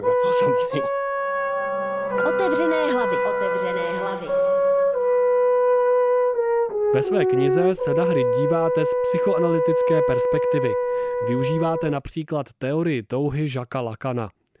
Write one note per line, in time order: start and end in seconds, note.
0.01 0.70 B4
0.70 2.10 C#5
2.10 4.22 B4
4.25 4.94 C#5
4.94 6.34 B4
6.34 6.69 A#4
6.69 7.04 G#4
7.04 7.74 F#4
7.77 12.00 B4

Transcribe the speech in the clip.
Otevřené hlavy. Otevřené hlavy. Ve své knize se na hry díváte z psychoanalytické perspektivy. Využíváte například teorii touhy Žaka Lakana.